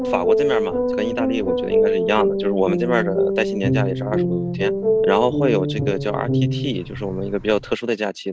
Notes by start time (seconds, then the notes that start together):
0.00 B3
0.22 A3
0.71 B3
1.17 C4
1.45 B3
1.69 A3
2.16 G3
2.65 F3
3.13 G3
3.63 C3
4.11 F3
4.58 G3
4.82 A3
5.29 D3
5.78 C#3
6.26 C3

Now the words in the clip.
法国这面嘛，跟意大利我觉得应该是一样的，就是我们这面的带薪年假也是二十五天，然后会有这个叫 RTT，就是我们一个比较特殊的假期。